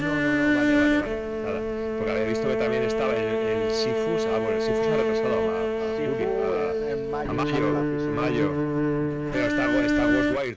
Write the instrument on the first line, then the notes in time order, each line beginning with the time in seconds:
cello
0.00 D4
1.04 A3
7.26 D3
9.32 D4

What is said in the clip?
no, no, no, vale, vale, vale. Nada. Porque había visto que también estaba el, el Sifus. Ah, bueno, el Sifus ha retrasado a, a Sifu julio. A, en, mayo. a mayo. Pero está, está Ghostwire